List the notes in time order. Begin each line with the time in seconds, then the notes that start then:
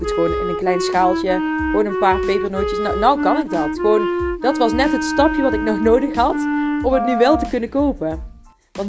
0.00 G#4
0.62 F#4
0.96 E4
1.24 D#4
1.86 F#4
2.52 G#4
3.12 D4
3.45 D#4
3.76 F4
4.38 D#4
6.26 D4
6.88 A#3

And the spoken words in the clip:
het gewoon in een klein schaaltje. Gewoon een paar pepernootjes. Nou, nou kan ik dat. Gewoon, dat was net het stapje wat ik nog nodig had om het nu wel te kunnen kopen. Want